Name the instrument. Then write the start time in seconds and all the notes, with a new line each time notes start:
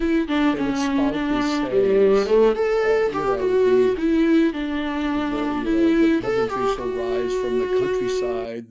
viola
0.00 E4
0.28 D4
0.56 C#4
1.12 D4
1.71 G3
2.26 A3
2.55 A4
3.12 G4
3.38 F#4
3.97 E4
4.53 D4
5.65 E4
6.22 A4
6.49 G4
6.78 F#4